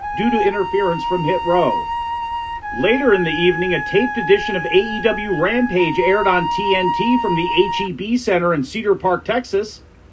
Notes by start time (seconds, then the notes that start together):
0.00 G#5
0.50 A#5
2.61 G#5
5.77 A#5